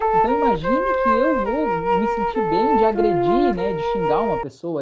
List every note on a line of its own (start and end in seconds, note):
0.00 0.27 A4
0.27 0.56 A#4
0.62 1.45 C5
1.45 2.33 A#4
2.34 2.93 A4
2.94 3.53 F4
3.56 4.43 A#4